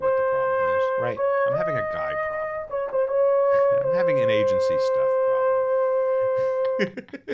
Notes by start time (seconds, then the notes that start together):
0.00 C5
1.16 C#5
1.52 D#5
2.70 C#5
2.91 C5
3.08 C#5
3.83 C5